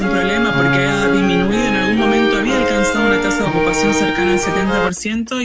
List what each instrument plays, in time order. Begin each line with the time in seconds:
0.00 double bass C#4, viola C#4, violin G#4, oboe F5
0.50 double bass C#3
1.00 double bass C#4
1.20 oboe G5
1.50 double bass C4, viola D#4, oboe G#5
1.96 double bass A#3, violin G4, oboe G5
2.47 double bass G#3, violin C5, oboe F5
2.94 double bass A#3, viola D4, violin A#4
3.44 double bass D#3, viola D#4, oboe G5
4.16 viola F4
4.42 double bass D#4, viola G4
4.65 viola G#4, violin C5, oboe F5